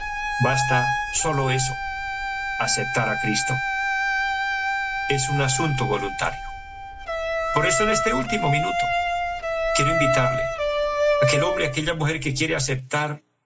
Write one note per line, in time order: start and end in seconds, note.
0.00 1.18 G#5
1.19 7.06 G5
7.06 8.24 E5
8.26 9.42 F5
9.42 10.58 E5
10.58 11.75 D5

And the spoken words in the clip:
Basta solo eso, aceptar a Cristo. Es un asunto voluntario. Por eso en este último minuto quiero invitarle a aquel hombre, a aquella mujer que quiere aceptar